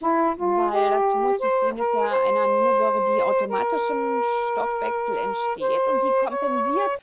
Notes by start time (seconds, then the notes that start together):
0.01 E4
0.36 F4
0.71 G4
1.38 C5
1.77 A#4
2.10 C5
3.48 A#4
5.59 C5
6.28 C#5